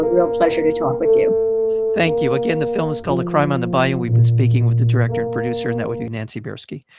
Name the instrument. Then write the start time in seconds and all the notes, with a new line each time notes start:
tuba
0.00 A#3
1.01 A3
2.04 A#3
3.07 F3
4.07 A#2
5.08 A#3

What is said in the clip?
A real pleasure to talk with you. Thank you. Again, the film is called A Crime on the Bayou. We've been speaking with the director and producer, and that would be Nancy Buirski.